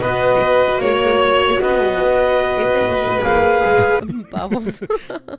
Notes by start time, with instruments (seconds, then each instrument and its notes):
0.00 double bass B3, viola F#4, violin B4, clarinet D#5
0.78 double bass A#3, violin C#5, clarinet C#5
1.61 double bass B3, violin B4, clarinet D#5
3.21 double bass A#3, viola G#4, clarinet F5
3.64 double bass G#3